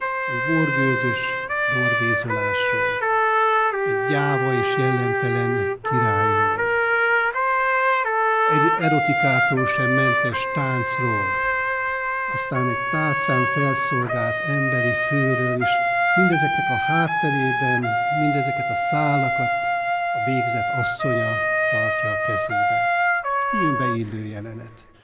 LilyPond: \new Staff \with { instrumentName = "trumpet" } { \time 4/4 \tempo 4 = 80 c''2 d''4 b'4 | a'4 g'2~ g'8. a'16~ | a'8. ais'4 c''4 a'4 f''16~ | f''8. d''4 c''2~ c''16~ |
c''8. cis''2 dis''4~ dis''16~ | dis''8. f''4 g''4 gis''4 f''16~ | f''1 | dis''2 f''4 cis''4 | }